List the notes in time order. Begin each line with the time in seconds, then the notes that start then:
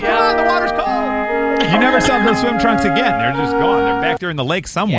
0.00 D#3 A#3 G4 D#5
0.84 G#3 C4 G#4
1.27 A#3 C#4
1.68 C4 D#4
2.10 G#3 C4
2.50 C#4 F5
3.33 A#3 A#4 F#5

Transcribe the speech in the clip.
Come on, the water's cold. You never saw those swim trunks again. They're just gone. They're back there in the lake somewhere.